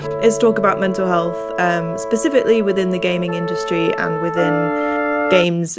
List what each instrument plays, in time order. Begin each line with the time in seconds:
0.00 tuba A3, trombone E4, horn C#5, trumpet E5
3.27 trombone A4
4.35 tuba D4, horn D5, trumpet F5